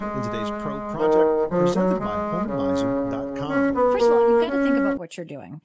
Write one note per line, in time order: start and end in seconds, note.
0.00 0.97 G#3
0.97 1.47 D#3
1.50 1.74 F3
1.74 1.99 F#3
1.99 2.46 G#3
2.46 3.45 C#3
3.48 3.72 C#4
3.74 3.97 B3
3.97 4.46 A#3
4.46 4.95 C#4